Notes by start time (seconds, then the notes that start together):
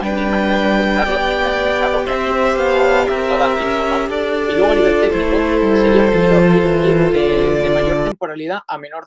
0.00 G3 D4 B4 G5
1.04 B3 G4 D5
2.04 C4 C5 E5
2.56 B3 F5
3.07 C4 A#4 E5
3.58 C#4
4.08 D4 A4 D5
4.60 F4
5.10 A3 E4 C5
5.61 G3
6.11 F3 F4
6.62 E3
7.13 D3 D5